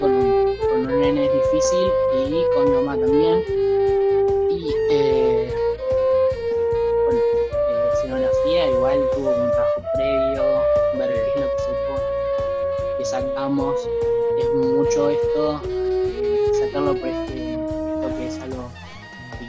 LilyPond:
\new Staff \with { instrumentName = "horn" } { \time 4/4 \tempo 4 = 104 g'4 a'8 b'8 c''2 | b'4 a'4 g'2 | a'4. ais'8 c''4 ais'4~ | ais'4 d''4 c''2 |
d''4 e''4 d''4 cis''4~ | cis''2.~ cis''8 b'8 | ais'2. fis'4 | gis'4 fis'8 e'8 dis'2 | }